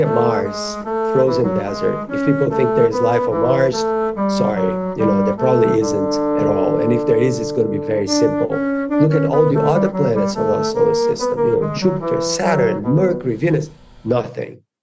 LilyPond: \new Staff \with { instrumentName = "bassoon" } { \time 4/4 \tempo 4 = 145 a4 gis4 a4 e8 fis8 | gis4 cis'4 a4 b4 | e4 a4 g4 fis4 | g4 a4 d2~ |
d2.~ d8 d'8~ | d'8 cis'4 d'8 cis'8 b8 a8 g8 | fis8 g8 a4 ais4 b8 ais8 | gis8 fis8 e4 fis4 b,4 | }